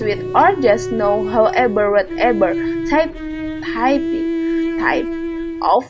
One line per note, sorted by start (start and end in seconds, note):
0.00 2.06 F#4
2.09 3.13 E4
3.13 3.65 D#4
3.65 5.73 E4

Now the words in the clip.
with or just know however whatever type type type of